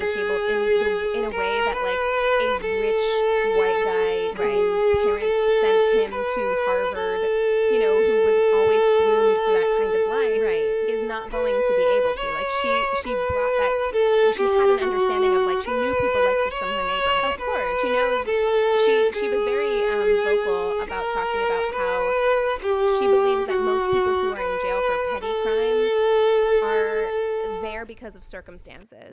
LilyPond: \new Staff \with { instrumentName = "violin" } { \time 4/4 \tempo 4 = 69 gis'4. ais'8 b'4 a'4~ | a'4 gis'4 a'4 b'4 | a'1~ | a'4 b'4 cis''4 b'4 |
a'8 g'8 fis'4 b'4 cis''4 | b'4 a'4 gis'2 | ais'4 b'4 g'4 fis'4 | b'4 a'2. | }